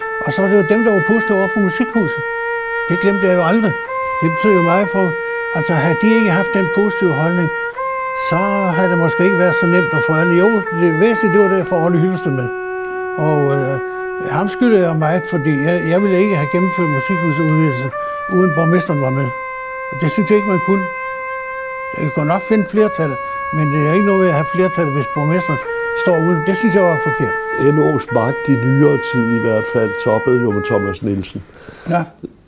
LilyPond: \new Staff \with { instrumentName = "trumpet" } { \time 4/4 \tempo 4 = 62 a'2 ais'2 | c''4 ais'2. | c''4 ais'2 a'4 | fis'2.~ fis'8 a'8~ |
a'8 c''2 d''4 c''8~ | c''2.~ c''8 cis''8~ | cis''2 c''8 ais'8 a'4~ | a'4 ais'2~ ais'8 gis'8 | }